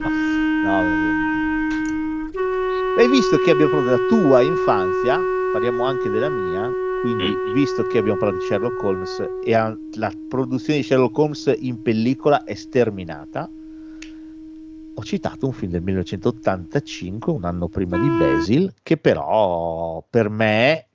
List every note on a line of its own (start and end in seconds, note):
0.00 2.29 D#4
2.34 9.53 F#4
9.53 17.90 D#4
17.90 18.46 E4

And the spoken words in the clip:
no, eh, hai visto che abbiamo parlato della tua infanzia, parliamo anche della mia, quindi Mm. visto che abbiamo parlato di Sherlock Holmes e la produzione di Sherlock Holmes in pellicola è sterminata, ho citato un film del 1985, un anno prima di Basil, che però per me,